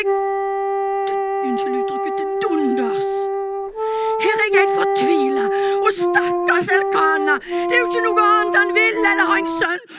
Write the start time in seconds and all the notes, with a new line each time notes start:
0.00 G4
3.72 A4
4.45 G4
5.93 F4
6.64 G4
7.44 F4
8.90 E4